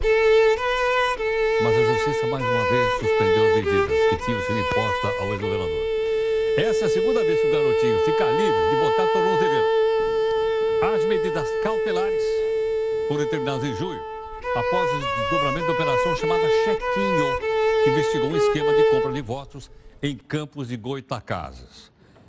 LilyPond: \new Staff \with { instrumentName = "violin" } { \time 4/4 \tempo 4 = 100 a'4 b'4 a'2 | b'4 a'4 g'8 a'8 b'4~ | b'4 a'2.~ | a'1~ |
a'1~ | a'1 | b'4 cis''4 b'4 a'4 | b'4 a'4. gis'8 a'4 | }